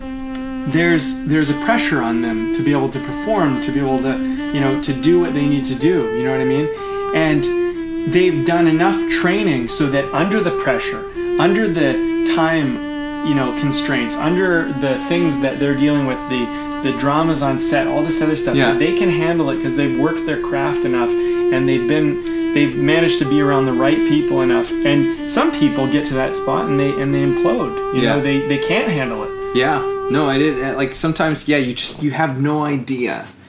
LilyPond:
\new Staff \with { instrumentName = "viola" } { \time 4/4 \tempo 4 = 62 c'4. d'8 e'4 d'4 | c'8 d'8 c'4 a'4 g'8 f'8 | e'2 g'4. f'8 | e'4 d'2 cis'4 |
d'2 e'4 f'4 | e'4 f'2 e'8 f'8 | g'8 e'8 f'8 e'8 d'4 g'4 | f'8 g'8 a'4 g'2 | }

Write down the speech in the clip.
there's there's a pressure on them to be able to perform to be able to you know to do what they need to do. You know what i mean? And they've done enough training so that under the pressure under the time you know constraints under the things that they're dealing with the the dramas on set all this other stuff Yeah. they can handle it because they've worked their craft enough and they've been they've managed to be around the right people enough and some people get to that spot and they and they implode you Yeah. know they they can't handle it Yeah, no, it is uh, like sometimes. Yeah, you just you have no idea.